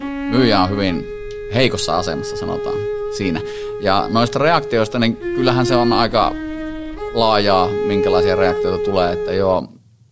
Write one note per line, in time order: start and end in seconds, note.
0.00 0.85 C#4
0.87 5.21 G#4
5.21 6.08 F4
6.11 6.96 D#4
6.96 9.57 G#4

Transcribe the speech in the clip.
Myyjä on hyvin heikossa asemassa sanotaan siinä. Ja noista reaktioista, niin kyllähän se on aika laajaa, minkälaisia reaktioita tulee, että joo,